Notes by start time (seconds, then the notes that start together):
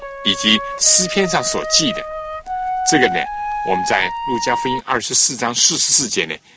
0.00 C#5
0.83 D#5
2.43 F#5
3.23 G#5
4.00 A#5